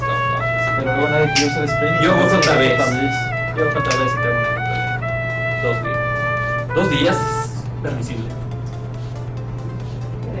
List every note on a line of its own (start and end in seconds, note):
0.00 0.39 C#5
0.39 0.81 E5
0.85 1.26 F#5
1.26 1.45 G5
1.45 1.66 F#5
1.67 2.08 E5
2.08 2.50 D5
2.50 2.91 E5
2.91 3.31 F#5
3.31 3.52 E5
3.56 3.75 D5
3.75 4.16 C#5
4.16 4.56 D5
4.56 4.98 F#5
5.01 5.83 E5
5.83 6.66 D5
6.69 7.07 B4
7.07 7.49 A4